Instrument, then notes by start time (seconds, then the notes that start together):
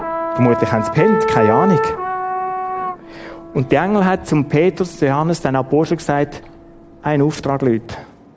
trombone
0.00 E4
0.96 A4
1.96 F#4
2.95 E4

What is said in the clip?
Vermutlich haben sie pennt, keine Ahnung. Und der Engel hat zum Petrus, zu Johannes, den Apostel gesagt, ein Auftrag, Leute.